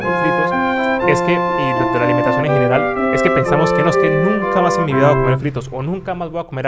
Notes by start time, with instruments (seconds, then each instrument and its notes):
0.00 tuba F3, trombone F4, horn C5, trumpet G#5
0.50 tuba C4, trumpet G5
0.76 trombone E4
0.99 tuba F3, trombone F4, trumpet A5
1.48 tuba F4
1.75 tuba E4
1.99 tuba D4, horn D5
2.23 tuba C4
2.45 tuba B3, trombone G4, trumpet G5
2.72 trumpet F5
2.95 tuba C4, horn C5, trumpet E5
3.43 tuba F3, trombone A4, trumpet D5
3.91 tuba G3, trombone G4
4.40 trombone F4, horn B4
4.90 tuba C3, trombone E4, horn G4, trumpet C5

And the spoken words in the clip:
los fritos es que, y de la alimentación en general, es que pensamos que no, es que nunca más en mi vida voy a comer fritos, o nunca más voy a comer